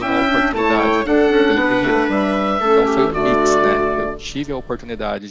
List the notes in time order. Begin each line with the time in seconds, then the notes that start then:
0.00 C#4 E4 E5 G5
0.27 D4
0.52 A3 E4 C#5 A5
0.78 G5
1.04 D4 A4 F#5
1.30 C#4
1.55 B3 B4
1.82 A3
2.08 G3 E5
2.60 A3 C#4 A4
2.85 G4
3.11 D3 A3 F#4 D5